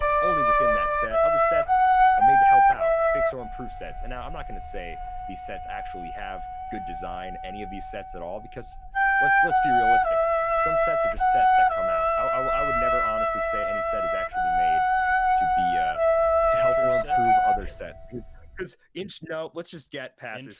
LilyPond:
\new Staff \with { instrumentName = "flute" } { \time 4/4 \tempo 4 = 109 d''2 e''4 fis''4 | g''4 e''4 fis''2~ | fis''1~ | fis''1~ |
fis''16 g''4 fis''4 e''4.~ e''16~ | e''16 fis''4 e''2~ e''8.~ | e''2 fis''2~ | fis''4 e''2 fis''4 | }